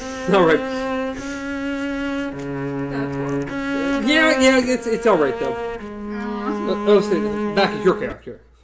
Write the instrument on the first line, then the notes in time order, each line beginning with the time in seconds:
cello
0.00 C4
1.17 C#4
2.32 C#3
3.49 C#4
4.03 C4
4.64 A#3
5.78 G#3